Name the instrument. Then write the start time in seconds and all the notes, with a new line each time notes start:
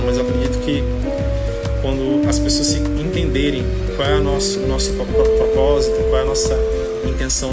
tuba
0.00 B3
1.04 C#4
2.04 D4
3.02 F#3
4.05 G3
5.10 A3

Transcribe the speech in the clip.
mas eu acredito que quando as pessoas se entenderem qual é o nosso propósito, qual é a nossa intenção,